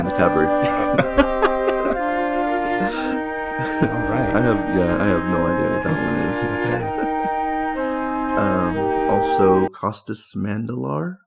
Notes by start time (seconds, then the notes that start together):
0.00 B3 D4 D5 G5
0.98 C4 G4 C5 D#5
1.93 D4 F4 F5
2.45 A#4
2.91 D#4 G5
3.89 D4
4.85 C4 C5 G#5
5.82 D4 F4 A#4
6.79 D#4 G5
7.75 C4 C5 G#5
8.72 A#3 G4 G5